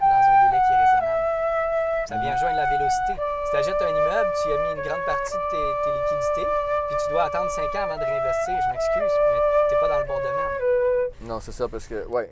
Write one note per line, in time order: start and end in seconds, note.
0.00 0.51 G5
0.51 1.00 F#5
1.00 2.06 E5
2.09 3.16 F#5
3.16 4.76 D5
4.76 5.29 C#5
5.30 7.95 D5
7.95 8.46 E5
8.46 8.72 F#5
8.74 8.99 E5
8.99 10.05 D5
10.06 10.59 C#5
10.59 11.12 B4